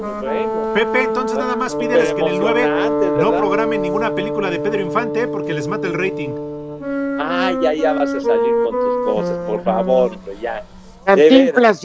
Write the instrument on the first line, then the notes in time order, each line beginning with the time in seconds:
bassoon
0.00 G#3
0.24 A3
1.67 D3
6.79 C#4
7.25 C4
7.77 C#4
8.23 A#3
8.69 B3
9.15 F3
9.65 F#3